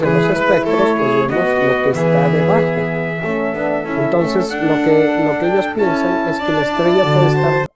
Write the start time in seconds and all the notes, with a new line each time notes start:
0.00 E3 E4 G#4 B4
0.34 G#3 B4
0.64 A3 A4 C#5
0.97 G#4
1.26 B3 F#4 D#5
1.93 E3 G#4 E5
3.21 A3 C#4 A4
3.54 B3 D4
3.84 C#4 E4
4.17 A3 C#4
4.49 D4 F#5
5.42 G5
5.76 C#4 E4 A5
6.39 D4 D5
6.72 E4
7.01 D3 F#4
7.35 C5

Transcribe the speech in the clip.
en los espectros, pues vemos lo que está debajo. Entonces, lo que, lo que ellos piensan es que la estrella puede estar